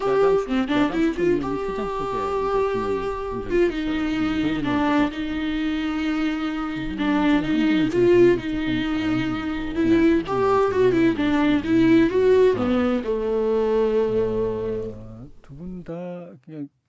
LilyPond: \new Staff \with { instrumentName = "viola" } { \time 4/4 \tempo 4 = 129 g'4 c'8 d'8 e'8 f'8 g'4~ | g'2.~ g'8 f'8 | dis'2 d'4 dis'4~ | dis'2. d'4 |
dis'4 f'4 dis'2~ | dis'4 e'4 g'4 fis'8 e'8 | d'4 e'4 fis'4 b4 | a1 | }